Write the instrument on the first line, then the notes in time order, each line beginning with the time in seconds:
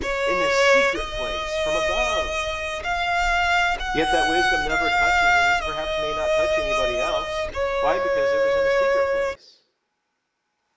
violin
0.02 C#5
0.95 D#5
2.83 F5
3.79 F#5
4.69 F5
5.60 D#5
7.53 C#5